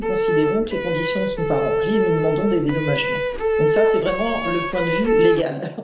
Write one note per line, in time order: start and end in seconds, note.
0.02 0.69 A4
0.70 1.37 B4
1.37 2.68 A4
2.68 3.36 B4
3.39 4.05 A4
4.05 4.73 C#5
4.73 5.05 B4
5.05 5.39 A4